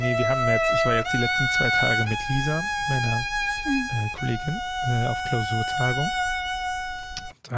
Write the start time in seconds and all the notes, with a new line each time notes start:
0.00 E5
1.04 F#5
2.06 G#5
4.17 F#5